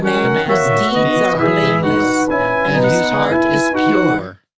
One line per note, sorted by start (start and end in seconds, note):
0.00 0.45 F#3
0.00 0.47 C#4
0.00 0.47 A#4
0.00 0.48 F#5
0.45 0.89 A#3
0.45 1.38 F#4
0.45 0.92 C#5
0.45 0.93 E5
0.89 1.35 B3
0.89 4.19 B4
0.89 1.38 D#5
1.37 1.82 E3
1.37 1.82 G#4
1.37 1.83 E5
1.82 2.27 D#4
1.82 2.27 F#4
1.82 2.29 F#5
2.29 2.74 C#4
2.29 2.73 E4
2.29 2.82 G#5
2.73 3.30 B3
2.73 3.29 D#4
2.82 3.27 F#5
3.29 3.73 E4
3.29 3.71 E4
3.29 3.75 G#5
3.71 4.16 D#4
3.71 4.18 F#4
3.71 4.19 F#5